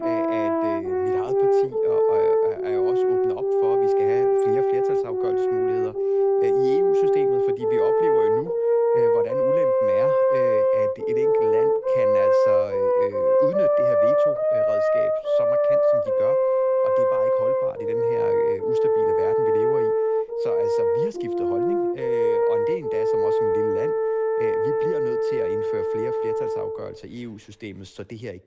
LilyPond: \new Staff \with { instrumentName = "horn" } { \time 4/4 \tempo 4 = 71 e'4 fis'8 g'8 a'4 fis'4 | g'2 fis'4 g'4~ | g'4 a'4 ais'4 c''4~ | c''4 a'4 c''4 b'8 c''8 |
d''4 dis''4 d''4 c''4~ | c''4 ais'4 a'2 | ais'4 f'4 ais'4 a'4~ | a'1 | }